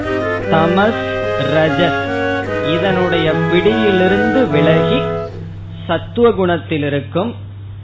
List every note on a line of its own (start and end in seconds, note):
0.00 0.43 C4
0.00 0.21 D#4
0.00 0.22 G4
0.00 0.41 D#5
0.21 0.41 F4
0.21 0.40 A4
0.40 0.83 G3
0.40 1.23 G4
0.40 0.80 B4
0.46 0.86 D5
0.83 1.22 C4
0.83 1.64 C5
0.83 1.66 D#5
1.22 1.63 G#3
1.22 2.03 G#4
1.64 2.04 C#4
1.64 2.46 C#5
1.64 2.06 F5
2.03 2.45 A#3
2.03 2.44 C#4
2.03 2.45 F#5
2.45 2.87 G#3
2.45 2.64 D#4
2.45 3.07 B4
2.45 2.85 D#5
2.64 2.84 E4
2.86 3.27 D#3
2.86 3.26 F#4
2.86 3.27 F#5
3.09 3.24 A4
3.24 3.67 E3
3.24 4.07 E4
3.24 3.64 G#4
3.24 3.68 G#5
3.66 4.07 A3
3.66 4.05 C#5
3.66 4.48 F#5
4.05 4.49 B3
4.05 4.46 D#4
4.05 4.25 B4
4.29 4.49 A4
4.46 5.30 E3
4.46 5.27 B3
4.46 5.30 G#4
4.46 5.29 E5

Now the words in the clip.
தமஸ் ரஜஸ். இதனுடைய பிடியிலிருந்து விலகி சத்துவ குணத்தில் இருக்கும்